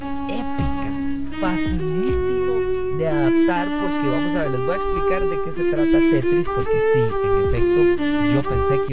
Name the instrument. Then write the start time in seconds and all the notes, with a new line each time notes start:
viola
0.00 C#4
1.32 D#4
1.79 F#4
3.10 E4
3.54 D4
4.43 G4
5.56 F4
5.76 E4
6.22 F4
6.45 G4
6.65 A4
7.09 G4
7.57 F4
7.97 D4
8.44 G4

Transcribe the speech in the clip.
épica, facilísimo de adaptar porque vamos a ver, les voy a explicar de qué se trata Tetris porque sí, en efecto, yo pensé que